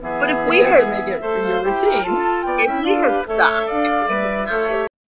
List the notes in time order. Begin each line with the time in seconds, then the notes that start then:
0.00 E3 B3 G#4 E5
1.20 A3 A4 C5
1.42 F5
1.62 E4 G4 G5
1.84 A#4
2.02 F4 A4 A5
2.42 B3 D5 G5
2.65 C#4 E4 E5
2.81 D4 F4 F5
2.88 A4
3.03 G4 B4
3.25 A3 A4 C#5 E5
3.66 D4 D5 F5
4.07 G3 B4 E5
4.49 A3 A4 C#5
4.69 G4